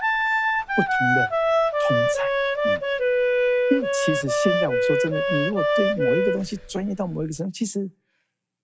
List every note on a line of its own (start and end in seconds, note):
0.00 0.63 A5
0.67 0.87 G5
0.87 1.29 F#5
1.29 1.72 E5
1.72 2.14 D5
2.14 2.56 C#5
2.56 2.77 D5
2.81 2.99 C#5
2.99 3.81 B4
3.81 4.23 C#5
4.26 4.67 D5
4.67 5.09 B4
5.10 5.53 C#5
5.54 5.96 D5
5.96 6.39 B4